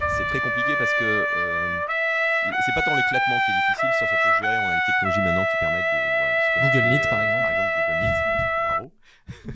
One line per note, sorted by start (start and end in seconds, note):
0.00 1.87 D5
1.88 2.51 E5
2.51 3.13 F#5
3.13 3.76 G5
3.78 4.41 E5
4.42 5.04 F#5
5.04 8.83 E5